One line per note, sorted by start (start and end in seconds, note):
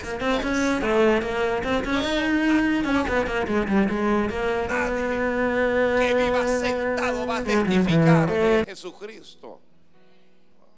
0.03 0.20 A#3
0.20 0.41 C4
0.42 0.81 C#4
0.81 1.22 A3
1.22 1.62 A#3
1.63 1.84 C4
1.84 2.03 C#4
2.03 2.84 D#4
2.84 3.05 C#4
3.08 3.26 B3
3.26 3.46 A#3
3.47 3.67 G#3
3.68 3.88 G3
3.89 4.29 G#3
4.29 4.69 A#3
4.69 7.45 B3
7.45 7.65 G#3
7.65 7.86 F#3
7.88 8.27 E3
8.27 8.64 A3